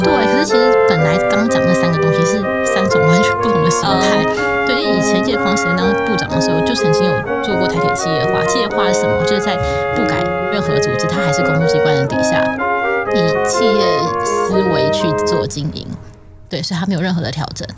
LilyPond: <<
  \new Staff \with { instrumentName = "trumpet" } { \time 4/4 \tempo 4 = 124 g''4 f''2 dis''4 | d''4 dis''4 f''4 cis''4 | dis''4 f''4 dis''4 f''4 | g''4 gis''2 fis''4 |
f''8 dis''4. fis''4. f''8~ | f''2 dis''4 f''4 | fis''4 gis''4 f''4 dis''4 | f''8 dis''8 cis''4 dis''4 c''4 | }
  \new Staff \with { instrumentName = "horn" } { \time 4/4 b'4 c''4 d''4 c''4 | b'4 c''2 ais'4 | gis'1 | ais'4 gis'4 c''4 cis''8 gis'8~ |
gis'8 ais'4. c''4. cis''8~ | cis''2~ cis''8 c''8 cis''4~ | cis''4 dis''4 gis'8 ais'8 c''4~ | c''4 ais'2 gis'4 | }
  \new Staff \with { instrumentName = "trombone" } { \time 4/4 d'4 a'4 g'2~ | g'2 f'2 | dis'4 cis'4 gis4 cis'4~ | cis'4 dis'4 gis'4 cis'8 dis'8 |
f'8 fis'4 f'8 dis'4 gis'4~ | gis'1 | ais'4 dis'4 f'8 g'8 gis'8 fis'8 | f'2 dis'2 | }
  \new Staff \with { instrumentName = "tuba" } { \time 4/4 g4 a4 b4 c'4 | g4 c'8 ais8 a4 ais4 | c'4 cis'4 c'4 cis'4 | ais4 c'4 gis4 ais8 c'8 |
cis'4 fis4 gis2 | cis8 dis8 f8 fis8 gis4 cis'8 c'8 | ais4 c'4 cis'4 gis4 | a4 ais8 gis8 g4 gis4 | }
>>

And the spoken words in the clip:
对，可是其实本来刚讲那三个东西是三种完全不同的形态。嗯、对，因为以前叶匡时间当部长的时候，就曾经有做过台铁企业化。企业化是什么？就是在不改任何组织，它还是公务机关的底下，以企业思维去做经营。对，所以它没有任何的调整。